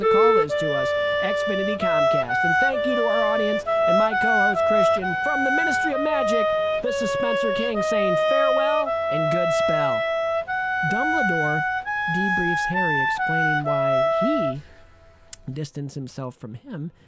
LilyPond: \new Staff \with { instrumentName = "clarinet" } { \time 4/4 \tempo 4 = 132 a'4 d''2. | e''4 fis''4 d''2 | e''4 fis''4 e''4 fis''4~ | fis''4 dis''2 cis''4~ |
cis''4 dis''2~ dis''8 e''8~ | e''2. fis''4~ | fis''2 gis''2 | a''4 fis''4 e''2 | }